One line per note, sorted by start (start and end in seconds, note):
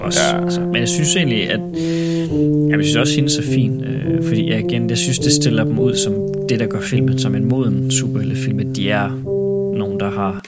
0.03 1.72 F3
1.72 2.29 E3
2.30 3.45 D3
3.45 4.03 C3
4.03 4.59 E3
4.59 5.17 F3
5.19 5.75 D3
5.75 6.90 G3
6.94 9.25 C3
9.25 10.40 G3